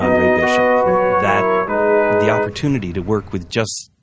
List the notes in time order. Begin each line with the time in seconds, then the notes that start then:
0.00 B3 D#4 F#4 D#5
0.41 F#4 B4
0.84 F#3 C#5
1.24 E4 A#4
1.66 G#3 D#4 G#4 B4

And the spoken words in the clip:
Andre Bishop. That the opportunity to work with just